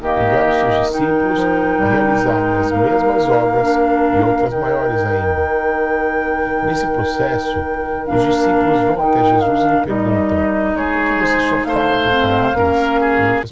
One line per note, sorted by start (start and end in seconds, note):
0.00 1.34 D#3
0.00 0.89 A#3
0.00 0.90 G4
0.00 0.90 D#5
0.89 3.57 D#4
0.89 10.75 A#4
0.89 2.70 G5
1.35 1.77 F3
1.77 2.22 G3
2.25 2.70 G#3
2.70 4.50 A#3
2.70 4.49 F5
3.60 4.48 D4
4.48 8.08 D#3
4.48 8.06 D#4
4.48 8.06 G5
8.06 8.96 A#3
8.06 8.96 D4
8.06 8.96 F5
8.96 9.86 D#3
8.96 9.43 D#4
8.96 9.40 G5
9.40 9.85 D4
9.40 9.85 F5
9.85 10.74 G3
9.85 12.09 D#4
9.85 10.76 D#5
10.74 11.63 G#3
10.74 11.67 G#4
10.74 11.21 C#5
11.21 11.64 C5
11.64 12.53 A3
11.64 12.57 C5
11.64 13.43 F5
12.09 12.54 C4
12.53 13.42 A#3
12.53 13.43 C#4
12.53 13.00 A#4
13.00 13.43 G#4